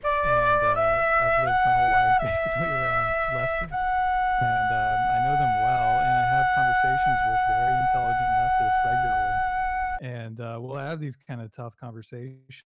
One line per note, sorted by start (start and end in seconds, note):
0.03 0.75 D5
0.75 1.46 E5
1.46 2.18 F#5
2.18 3.66 E5
3.70 9.99 F#5